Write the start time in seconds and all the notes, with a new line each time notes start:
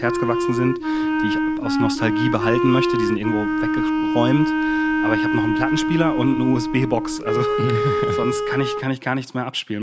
0.00 F4
0.79 D#4
1.59 C#4
1.95 D#4
2.37 F4
3.20 D#4
7.22 G#4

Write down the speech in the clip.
Herz gewachsen sind, die ich aus Nostalgie behalten möchte. Die sind irgendwo weggeräumt. Aber ich habe noch einen Plattenspieler und eine USB-Box. Also sonst kann ich, kann ich gar nichts mehr abspielen.